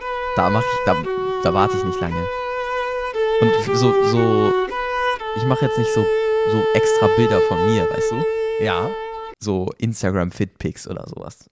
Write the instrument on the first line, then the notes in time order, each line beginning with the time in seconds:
violin
0.00 B4
1.03 F#4
2.10 B4
3.13 A4
3.66 G4
4.16 F#4
4.70 B4
5.19 A4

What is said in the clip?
da mache ich, da, da warte ich nicht lange. Und Okay. so, so, ich mache jetzt nicht so, so extra Bilder von mir, weißt du? Ja. so Instagram Fitpics oder sowas.